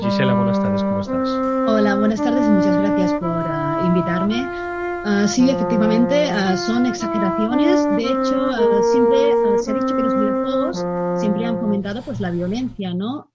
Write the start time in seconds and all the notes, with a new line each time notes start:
0.00 G3
1.05 C4
2.16 D4
3.21 E4
4.29 F4
5.37 F3
6.43 F4
6.99 E4
7.49 D4
8.02 C4
8.56 A#3
9.65 C4
10.72 F3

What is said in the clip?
Gisela, buenas tardes, ¿cómo estás? Hola, buenas tardes y muchas gracias por ah, invitarme. Ah, sí, efectivamente, ah, son exageraciones. De hecho, ah, siempre se ha dicho que los videojuegos siempre han fomentado pues la violencia, ¿no?